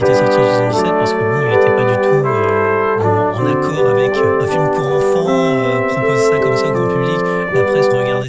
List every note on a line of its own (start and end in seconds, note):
0.00 0.74 G3
0.00 0.70 B3
0.00 1.12 D4
0.00 0.76 G4
0.70 1.50 F#3
0.70 1.45 A3
0.77 2.24 D5
1.13 1.85 A4
1.50 3.00 G3
1.50 2.23 B3
1.85 2.23 G4
2.23 2.98 E4
2.23 3.35 A4
2.23 2.99 C5
3.02 3.39 F#3
3.02 3.36 D4
3.02 5.26 D5
3.35 3.75 D3
3.35 3.73 C4
3.35 3.73 F#4
3.73 4.12 G3
3.73 4.11 B3
3.73 6.00 G4
4.12 4.50 A3
4.12 4.47 C4
4.47 4.88 B3
4.47 4.84 D4
4.87 5.25 G3
4.87 5.24 B3
5.25 5.60 C4
5.25 7.51 C4
5.25 6.74 E5
5.60 5.98 B3
6.00 6.38 A3
6.00 7.50 A4
6.39 6.73 G3
6.73 7.48 F3
6.73 8.24 D5
7.50 8.24 G3
7.50 8.24 B3
7.50 8.24 G4